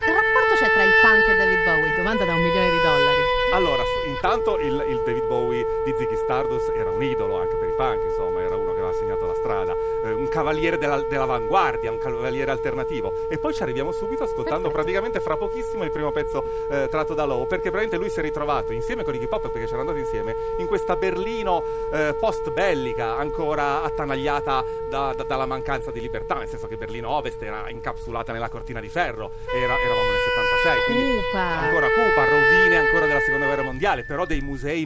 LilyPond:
\new Staff \with { instrumentName = "oboe" } { \time 4/4 \tempo 4 = 57 a'2 b'2 | a'1~ | a'1~ | a'1~ |
a'1~ | a'1~ | a'1 | b'2 a'2 | }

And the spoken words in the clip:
rapporto c'è tra il punk e David Bowie? Domanda da un milione di dollari. Allora, su- intanto il, il David Bowie di Ziggy Stardust era un idolo anche per i punk, insomma, era uno che aveva segnato la strada, eh, un cavaliere della- dell'avanguardia, un cavaliere alternativo. E poi ci arriviamo subito ascoltando Perfetto. praticamente fra pochissimo il primo pezzo eh, tratto da Low, perché praticamente lui si è ritrovato insieme con Iggy Pop, perché c'erano andati insieme, in questa Berlino eh, post-bellica, ancora attanagliata da- da- dalla mancanza di libertà, nel senso che Berlino Ovest era incapsulata nella cortina di ferro, era- eravamo nel 76, quindi Cupa. ancora cupa, rovine ancora della seconda guerra mondiale, però dei musei